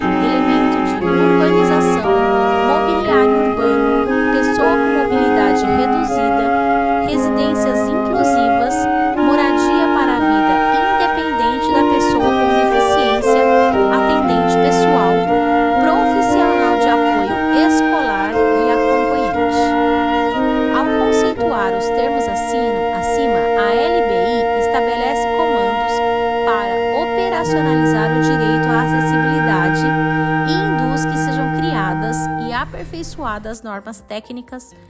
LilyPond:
<<
  \new Staff \with { instrumentName = "flute" } { \time 4/4 \tempo 4 = 59 gis'4 cis''4 dis''2 | gis''4 fis''4 f''4 dis''4 | f''8 fis''8 gis''4 g''4 ais''4 | g''4 f''8 dis''8 f''2~ |
f''4 g''4 f''2 | dis''4 f''2.~ | f''2. g''4~ | g''1 | }
  \new Staff \with { instrumentName = "violin" } { \time 4/4 dis'4 gis'4 ais'4 gis'4~ | gis'1~ | gis'4 ais'2. | dis''8 d''8 c''8 ais'8 a'4 ais'4~ |
ais'2 c''4 ais'4~ | ais'8 a'8 ais'2.~ | ais'1~ | ais'1 | }
  \new Staff \with { instrumentName = "clarinet" } { \time 4/4 c'4 cis'8 c'8 ais4 c'8 cis'8 | dis'8 cis'8 dis'8 c'8 cis'4 gis4 | cis'8 dis'8 f'4 dis'4. f'8 | g'4 c'2 d'8 dis'8 |
f'8 d'8 dis'2 d'4 | dis'4 d'2.~ | d'2. dis'4~ | dis'1 | }
  \new Staff \with { instrumentName = "tuba" } { \time 4/4 fis4 f4 g4 gis8 ais8 | c'8 ais8 c'8 gis8 cis'4 c'4 | cis'4 d'4 dis'4. d'8 | c'8 ais8 a8 g8 f4 ais8 c'8 |
d'8 ais8 dis'4 a4 ais4 | c'4 ais2.~ | ais2. dis4~ | dis1 | }
>>